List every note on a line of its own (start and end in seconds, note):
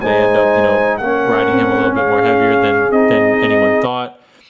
0.00 0.99 G#3
0.00 1.00 D#4
0.00 0.97 C5
0.00 0.97 G#5
0.97 1.48 A#3
0.97 2.93 C#4
0.97 1.96 A#4
0.97 1.94 F#5
1.50 1.94 C4
1.94 2.90 C#4
1.94 3.86 G#4
1.94 2.92 F5
2.90 3.86 C4
2.90 3.86 D#4
2.90 3.86 D#5